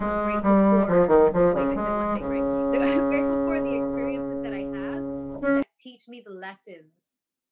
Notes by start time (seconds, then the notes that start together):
0.00 G#3
0.42 G3
0.87 F3
1.07 D#3
1.33 F3
1.54 C#3
1.75 G#3
2.18 C#3
5.41 C#4